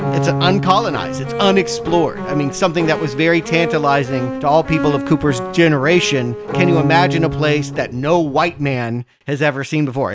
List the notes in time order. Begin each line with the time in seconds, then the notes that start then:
0.00 C#3
0.96 C4
1.24 A#3
1.88 G#3
2.17 F#3
2.82 G#3
3.44 A#3
4.05 C4
4.64 C#4
5.25 F#3
5.88 G#3
6.51 C#3